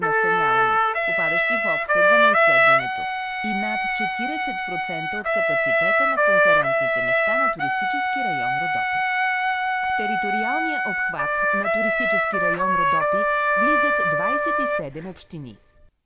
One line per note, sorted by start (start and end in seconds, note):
0.01 0.94 A4
0.94 1.87 E5
1.88 2.33 D5
2.33 2.79 E5
2.79 5.23 F#5
5.24 6.16 E5
6.16 6.62 D5
6.63 7.56 E5
7.58 11.17 F#5
11.17 11.63 D5
11.63 12.32 E5
12.32 12.56 D5
12.58 13.00 C#5
13.00 14.86 D5